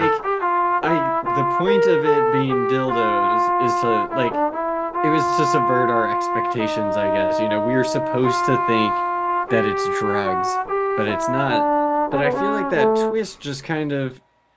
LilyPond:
\new Staff \with { instrumentName = "trombone" } { \time 4/4 \tempo 4 = 146 a'8 g'8 f'4 e'4 f'4 | ais'4 a'4 g'4 f'4~ | f'2 e'8 d'8 e'4 | f'1 |
dis'1 | f'2. g'4~ | g'4 fis'4 g'4 e'4 | d'4. cis'16 b16 cis'4 a4 | }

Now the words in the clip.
like I the point of it being dildos is to like it was to subvert our expectations, I guess. You know, we were supposed to think that it's drugs, but it's not. But I feel like that twist just kind of